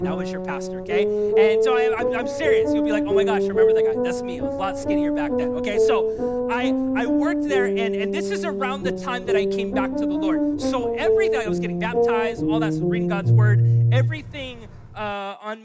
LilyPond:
\new Staff \with { instrumentName = "tuba" } { \time 4/4 \tempo 4 = 136 fis2 gis4 a4~ | a8 b8 cis'8 a8 d'4 g4 | a4 b4 cis'4 d'4 | b4 a4 b4 c'4 |
d'4 g2. | fis4 g4 c'8 d'8 dis'8 d'8 | c'8 ais8 a4 f4 ais4 | dis4 f4 ais,2 | }